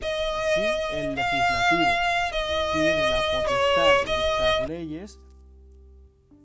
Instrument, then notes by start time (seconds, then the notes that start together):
violin
0.02 D#5
1.15 F5
2.32 D#5
3.46 C#5
4.06 D#5